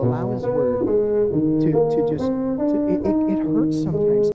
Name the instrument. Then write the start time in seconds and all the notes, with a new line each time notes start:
tuba
0.01 B2
0.42 B3
0.86 G#3
1.32 D#3
1.71 A#3
2.18 C4
2.58 D4
3.03 D#4
3.43 D#3
3.92 G#3